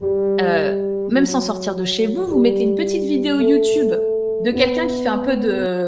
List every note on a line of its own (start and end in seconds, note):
0.00 1.13 G3
1.14 2.27 F#3
2.30 3.38 G3
3.38 4.51 A3
4.54 5.66 B3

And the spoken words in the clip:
euh, même sans sortir de chez vous, vous mettez une petite vidéo YouTube de quelqu'un qui fait un peu